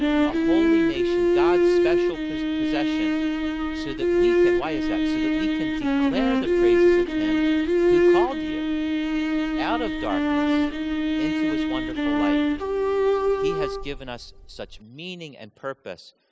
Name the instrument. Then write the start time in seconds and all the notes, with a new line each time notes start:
viola
0.00 D4
0.32 E4
0.94 F4
2.13 D#4
4.00 F4
4.64 D#4
5.81 C#4
6.13 C4
6.45 F4
7.07 D#4
7.67 F4
8.28 D#4
10.09 D4
10.71 D#4
11.96 D4
12.59 G4